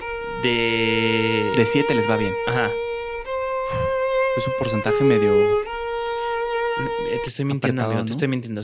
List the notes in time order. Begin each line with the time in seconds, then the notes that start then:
0.00 A#4
3.25 C5
4.85 G#4
5.65 A#4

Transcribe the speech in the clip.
de. De siete les va bien. Ajá. es un porcentaje medio. Eh, te estoy mintiendo, amigo, Te estoy mintiendo.